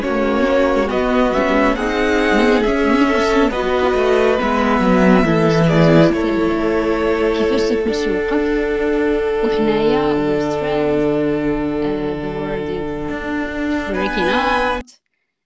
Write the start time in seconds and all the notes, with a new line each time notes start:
0.00 A#3 C#4 F#4 C#5
0.87 B3 D#5
1.32 C#4 E5
1.75 C4 D#4 G#4 F#5
2.62 C#4 E5
3.08 A4
3.50 B3 F#4 B4 D#5
3.94 A3
4.37 G#3 B3 E5
4.79 F#3
5.24 E3 E4 A4
5.66 G#4 D5
6.12 A3 A4 C#5
7.84 D4 F#5
9.61 D3
13.08 D4
13.93 B3 B4 G#5